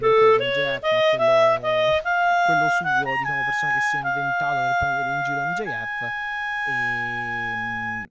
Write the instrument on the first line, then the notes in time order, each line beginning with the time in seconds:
clarinet
0.01 A4
0.39 C#5
0.82 D#5
1.18 E5
1.62 D#5
2.03 F5
2.83 F#5
3.05 A#5
3.23 G#5
4.03 F5
5.64 G#5